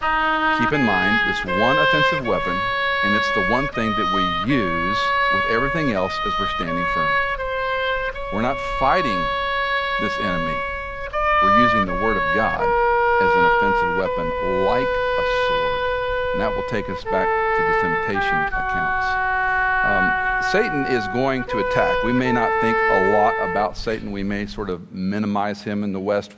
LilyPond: \new Staff \with { instrumentName = "oboe" } { \time 4/4 \tempo 4 = 81 dis'4 gis'4 c''4 cis''4~ | cis''4 dis''4 cis''2 | dis''4 cis''4 c''4 cis''4~ | cis''2. d''4 |
cis''4 ais'2 b'4~ | b'2. a'4~ | a'8 g'8 fis'2.~ | fis'4 b'4 a'2 | }